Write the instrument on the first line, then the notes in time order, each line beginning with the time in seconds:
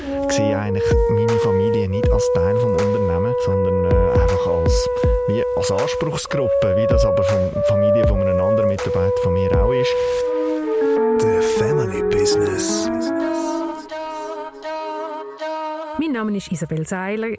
horn
0.00 C#4
0.65 A#4
1.89 B4
6.27 C#5
7.53 D5
8.13 C#5
8.77 B4
10.63 A4
11.89 G#4
12.51 E4